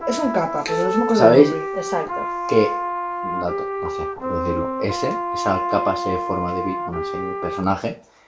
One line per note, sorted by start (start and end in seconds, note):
0.00 0.66 E4
0.66 1.36 A4
1.36 2.06 G4
2.08 3.47 F4
3.47 4.16 G4
4.19 4.87 C4
4.87 6.92 F4
6.92 7.62 G4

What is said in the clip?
Es un capa, pero no se me acuerdo. Exacto. Que, dato, no sé, por decirlo, ese, esa capa, ese forma de, vi- bueno, ese personaje,